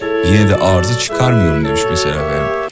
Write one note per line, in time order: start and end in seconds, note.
0.00 0.53 A3
0.00 0.53 E4
0.00 1.08 A4
0.00 0.52 C#5
0.52 1.07 F#3
0.52 1.07 F#4
0.52 1.06 D5
1.07 1.61 G#3
1.07 1.85 E4
1.07 1.63 B4
1.07 1.61 E5
1.62 2.16 A3
1.62 2.14 A4
1.62 2.16 C#5
1.85 2.12 F#4
2.14 2.69 A#3
2.14 2.69 G4
2.14 2.68 C#5
2.14 2.69 E5